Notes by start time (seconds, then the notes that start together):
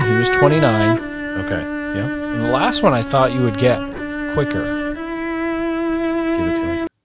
0.00 F#4
0.48 E4
0.97 D4
2.94 C#4
3.97 D4
4.94 E4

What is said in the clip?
He was 29. Okay. Yeah. And the last one I thought you would get quicker. Give it to me.